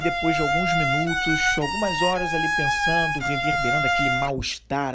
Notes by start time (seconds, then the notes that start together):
0.00 F5
1.06 F#5
1.61 A#5
2.15 G#5
3.20 F5